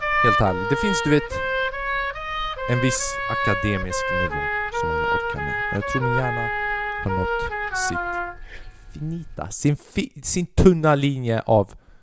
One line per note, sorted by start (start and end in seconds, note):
0.00 0.43 D5
0.44 1.30 A#4
1.30 1.72 C5
1.72 2.14 C#5
2.14 2.56 D#5
2.56 2.98 C5
2.98 3.84 C#5
3.89 4.30 C5
4.30 4.72 G#4
4.72 5.36 A#4
5.36 5.79 G#4
5.80 6.00 C#5
6.00 6.21 A#4
6.21 7.07 G#4
7.07 7.49 A#4
7.49 7.71 G#4
7.71 7.92 F#4
7.92 8.35 F4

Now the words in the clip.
Helt ärligt. Det finns, du vet, en viss akademisk nivå som man orkar med. Och jag tror min hjärna har nått sitt finita, sin, fi, sin tunna linje av